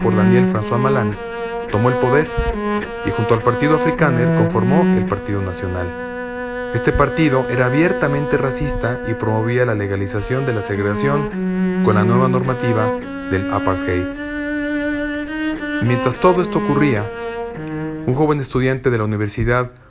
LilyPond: \new Staff \with { instrumentName = "cello" } { \time 4/4 \tempo 4 = 106 fis4 gis4 ais4 b4 | ais8 gis8 ais4 b4 e4 | fis4 b2.~ | b1~ |
b2 ais4 gis4 | fis2 b4 cis'4~ | cis'4 d'2 dis'8 d'8 | c'8 ais8 gis4 ais4 dis4 | }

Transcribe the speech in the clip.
por Daniel François Malan, tomó el poder y junto al Partido Afrikaner conformó el Partido Nacional. Este partido era abiertamente racista y promovía la legalización de la segregación con la nueva normativa del apartheid. Mientras todo esto ocurría, un joven estudiante de la Universidad